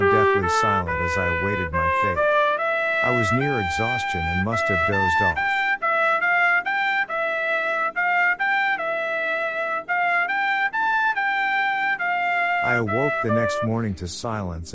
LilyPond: \new Staff \with { instrumentName = "trumpet" } { \time 4/4 \tempo 4 = 140 g'4 a'4 b'2 | c''4 d''4 e''2 | g''2~ g''8 e''4 a''8~ | a''8 g''4 e''4 f''4 g''8~ |
g''8 e''2 f''4 g''8~ | g''8 e''2~ e''8 f''4 | g''4 a''4 g''2 | f''2 e''4 d''4 | }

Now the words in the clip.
deathly silent as I awaited my fate. I was near exhaustion and must have dozed off. I awoke the next morning to silence